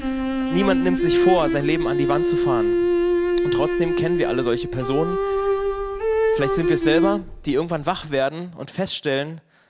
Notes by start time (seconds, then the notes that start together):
0.00 C4
0.99 F4
1.41 E4
1.59 F4
4.80 G4
6.00 A4
6.40 G4
6.61 F4
6.81 E4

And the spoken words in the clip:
Niemand nimmt sich vor, sein Leben an die Wand zu fahren. Und trotzdem kennen wir alle solche Personen. Vielleicht sind wir es selber, die irgendwann wach werden und feststellen,